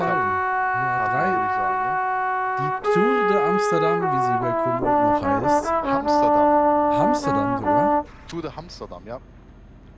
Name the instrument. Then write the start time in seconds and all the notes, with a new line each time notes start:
trombone
0.00 F#4
2.84 G#4
4.01 F#4
4.41 E4
4.84 D4
5.21 C#4
5.42 D4
5.63 E4
5.83 C#4
6.03 D4
7.21 C#4
7.64 D4